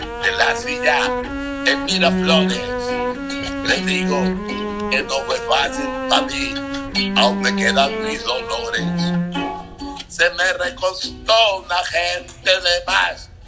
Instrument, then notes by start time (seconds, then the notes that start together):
cello
0.00 A#3
0.62 B3
1.26 C#4
1.89 F#3
2.53 B3
3.15 C#4
3.76 F#3
4.36 G#3
5.02 A#3
5.66 C4
6.28 C#4
6.92 G3
7.85 A3
8.15 A#3
8.77 F3